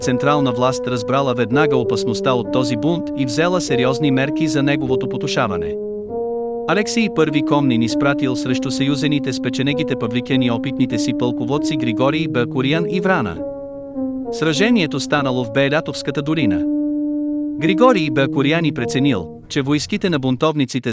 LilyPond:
\new Staff \with { instrumentName = "tuba" } { \time 4/4 \tempo 4 = 99 b2~ b8 a8 g4 | d'2 ais4 dis'4 | g4 gis4 ais2 | dis'4 d'4 c'2 |
b4 c'4 d'4 dis'4 | dis4 gis4 cis'4 c'8 ais8 | c'4 cis'2 d'4~ | d'4 dis'4 dis4 ais4 | }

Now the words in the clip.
централна власт разбрала веднага опасността от този бунт и взела сериозни мерки за неговото потушаване. Алексий I Комнин изпратил срещу съюзените с печенегите павликени опитните си пълководци Григорий Бакуриан и Врана. Сражението станало в Белятовската долина. Григорий Бакуриани преценил, че войските на бунтовниците